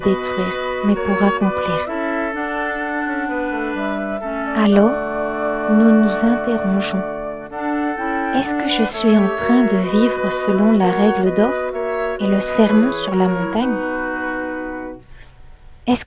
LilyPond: <<
  \new Staff \with { instrumentName = "flute" } { \time 4/4 \tempo 4 = 128 dis''2 cis''4 d''4 | e''4 fis''2. | e''4. d''2~ d''8~ | d''1 |
fis''4 g''4 fis''4 e''4~ | e''4 dis''4. e''8 fis''4 | dis''4 e''4 dis''4 cis''4~ | cis''4 b'2. | }
  \new Staff \with { instrumentName = "oboe" } { \time 4/4 b'2 cis''4 b'4 | a'2. b'4~ | b'4 a'4 fis'2~ | fis'1 |
a'2~ a'8 b'8 cis''4~ | cis''4 b'2 cis''4 | b'4 cis''4 b'2 | ais'4 fis'2. | }
  \new Staff \with { instrumentName = "clarinet" } { \time 4/4 fis'1 | e'4 d'2.~ | d'4 cis'4 a2~ | a1 |
d'4 e'4 d'4 a'8 g'8 | fis'1~ | fis'2. gis'4 | fis'8 e'8 dis'2. | }
  \new Staff \with { instrumentName = "bassoon" } { \time 4/4 b,4 b4 ais4 b4 | cis'4 d'4. cis'8 b8 a8 | g4 a4 d2~ | d1 |
d'4 cis'4 d'4 a4 | ais4 b2 ais4 | b4 ais4 b4 e4 | fis4 b,2. | }
>>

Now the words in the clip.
détruire, mais pour accomplir. Alors, nous nous interrogeons. Est-ce que je suis en train de vivre selon la règle d'or et le sermon sur la montagne? Est-ce